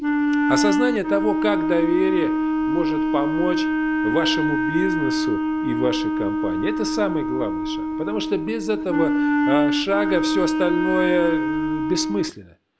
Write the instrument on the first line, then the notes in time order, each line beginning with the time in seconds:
clarinet
0.00 D4
0.99 D#4
8.87 D4
9.86 D#4